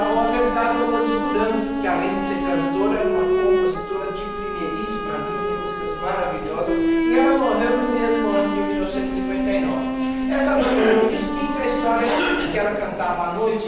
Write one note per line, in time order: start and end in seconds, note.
0.00 1.48 D4
1.49 2.97 C#4
2.99 3.73 F#4
3.73 6.67 G#4
6.67 7.41 E4
7.42 8.90 D4
8.90 10.74 C4
10.74 11.11 A3
11.11 12.60 D4